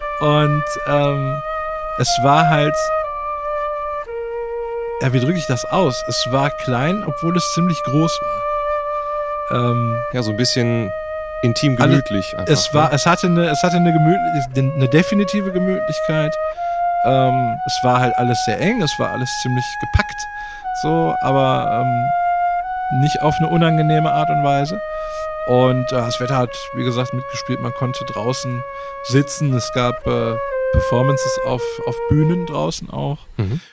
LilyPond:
\new Staff \with { instrumentName = "flute" } { \time 4/4 \tempo 4 = 59 d''4 dis''4 f''8 dis''8 d''4 | ais'4 dis''2 d''4~ | d''2 dis''2~ | dis''4~ dis''16 f''4 cis''4 dis''8.~ |
dis''16 f''4 fis''4 gis''4.~ gis''16~ | gis''16 fis''4 f''4 fis''4 f''8.~ | f''16 dis''4.~ dis''16 cis''2~ | cis''4 dis''8 cis''8 c''4 ais'4 | }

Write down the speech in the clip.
Und ähm, es war halt, ja, wie drücke ich das aus? Es war klein, obwohl es ziemlich groß war. Ähm, ja, so ein bisschen intim Alle- gemütlich einfach. es war, ne? es hatte eine, es hatte eine gemütlich, eine definitive Gemütlichkeit. Ähm, es war halt alles sehr eng, es war alles ziemlich gepackt, so, aber ähm, nicht auf eine unangenehme Art und Weise. Und äh, das Wetter hat, wie gesagt, mitgespielt. Man konnte draußen sitzen. Es gab äh, Performances auf, auf Bühnen draußen auch. Mhm.